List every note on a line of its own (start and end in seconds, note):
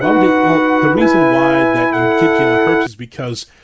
0.00 0.96 D#4
0.00 0.97 F#4
0.00 1.91 B4
0.00 0.95 F#5
0.97 2.87 E4
0.97 1.92 G#5
1.92 2.87 A4
1.92 2.87 F#5